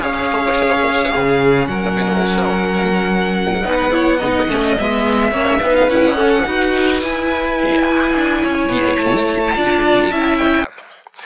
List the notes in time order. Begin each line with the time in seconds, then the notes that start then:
0.00 C#4 G#4 C#5 F5
1.09 C#4 G#4
1.15 C#3
1.67 F#3 A#4 F#5
3.64 B3 D#4 B4
3.91 E4 C#5
4.18 D#4 D#5
4.48 A3 C#4
4.78 G#3 B3 E5
5.31 A#3 C#4 C#5
5.61 B3 D#4 B4
5.75 F5
5.88 C#4 E4 F#5
6.15 C#4 A4
6.45 D#4 F#4 B4
7.02 E4 G#5
8.15 D4
8.41 C#4 C#5
8.69 B3
8.96 A3 A5
9.54 D4 F4 D5
10.09 C#4 E4 E5
10.36 G5